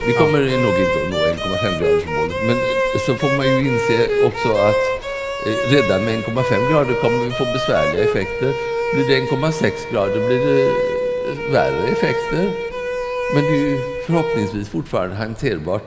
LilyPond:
\new Staff \with { instrumentName = "violin" } { \time 4/4 \tempo 4 = 132 ais'4 c''4. d''8 dis''4 | gis'8 ais'8 c''2 cis''8 c''8 | ais'4 gis'8 ais'8 c''4 cis''4~ | cis''2 b'4 ais'4 |
dis''4 cis''8 gis'8 ais'2~ | ais'2 b'2~ | b'4 ais'2. | b'2. ais'4 | }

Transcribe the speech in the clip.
Vi kommer ja. nog inte att nå 1,5 graders målet. Men så får man ju inse också att eh, redan med 1,5 grader kommer vi få besvärliga effekter. Blir det 1,6 grader blir det eh, värre effekter. Men det är ju förhoppningsvis fortfarande hanterbart.